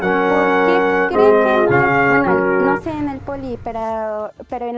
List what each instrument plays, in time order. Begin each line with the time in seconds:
0.00 tuba F#3, trombone C#4, horn A#4, trumpet F#5
1.11 tuba G#3, trombone C4, horn G#4, trumpet D#5
1.69 tuba C#3, trombone C#4, trumpet F5
2.25 tuba F#3, horn F#4, trumpet A#4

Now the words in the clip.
¿por qué cree que no es, bueno, no sé en el poli, pero, pero en